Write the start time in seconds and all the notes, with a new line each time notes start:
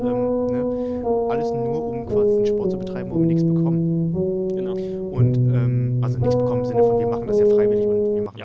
0.00 B3
1.03 A#3
2.09 G#3
2.61 F#3
3.11 E3
4.13 F#3
5.17 B2
6.22 B3
6.73 A#3
7.26 G#3